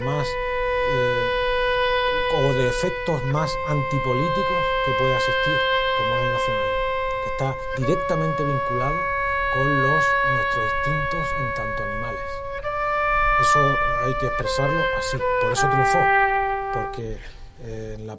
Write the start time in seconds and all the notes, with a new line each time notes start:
0.00 B4
3.35 C5
7.80 C#5
12.62 D5
14.43 C5
15.19 B4
15.55 G4